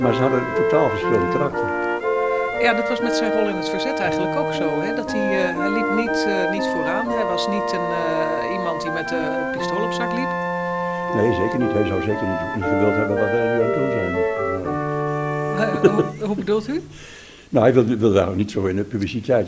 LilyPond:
<<
  \new Staff \with { instrumentName = "trumpet" } { \time 4/4 \tempo 4 = 119 c''2. ais'4 | f''2 g''2~ | g''2 gis''4 f''4 | g''4 a''4 ais''2~ |
ais''4. g''4. a''4~ | a''2. g''4 | a''4 f''4 g''4 e''4~ | e''4 d''2. | }
  \new Staff \with { instrumentName = "horn" } { \time 4/4 g'4 a'2 f'4 | c''4 d''4 dis''4 ais'4~ | ais'2 c''4 ais'4~ | ais'4 c''4 d''2~ |
d''2 c''2~ | c''1 | e''4 d''2. | cis''4 a'2. | }
  \new Staff \with { instrumentName = "trombone" } { \time 4/4 e'2 f'4 d'4 | f'4 ais'2 dis'4~ | dis'2. f'4 | dis'2 f'2~ |
f'2 e'4 f'4~ | f'2. g'4 | e'4 a'4 ais'2 | a'8 g'8 fis'2. | }
  \new Staff \with { instrumentName = "tuba" } { \time 4/4 c'4 a4 f4 ais4 | a4 ais4 dis'2 | dis4 d'4 c'4 d'4 | dis'4 c'4 ais2~ |
ais2 c'4 f4~ | f2 f'4 e'4 | cis'4 d'4 ais4 g4 | a4 d2. | }
>>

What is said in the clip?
Maar ze hadden een totaal verschillend karakter. Ja, dat was met zijn rol in het verzet eigenlijk ook zo. Hè? Dat hij, uh, hij liep niet, uh, niet vooraan. Hij was niet een, uh, iemand die met het pistool op zak liep. Nee, zeker niet. Hij zou zeker niet, niet gewild hebben wat wij nu aan het doen zijn. Maar, hoe, hoe, bedoelt u? Nou, hij wilde, wilde daar niet zo in de publiciteit.